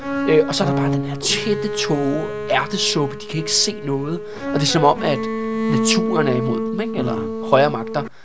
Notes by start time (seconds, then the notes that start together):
0.00 C#4
0.61 C#3
1.28 G#3
4.38 C#4
4.68 B3
4.96 A3